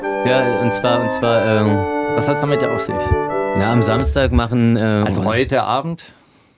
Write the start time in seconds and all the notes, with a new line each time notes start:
0.00 G3 D4 B4 G5
0.82 C4 D#4 C5 A5
1.22 C#4 E4 A#4 G5
1.43 A4
1.63 D4 F#5
2.08 D3
2.46 A3 C#4 E5
2.66 G4
2.86 B3 D4 F#4 D5
3.08 A3
3.27 G3 B4 E5
3.68 A3 C#4 A4
3.86 G4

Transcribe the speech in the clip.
ja, und zwar, und zwar, äh, Was hat es damit ja auf sich? na, am Samstag machen. Äh, Also heute Abend.